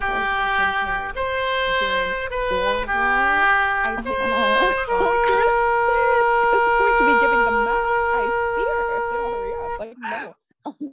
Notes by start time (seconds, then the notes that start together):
0.00 G4
1.15 C5
2.30 B4
2.86 G4
4.05 C5
4.87 A#4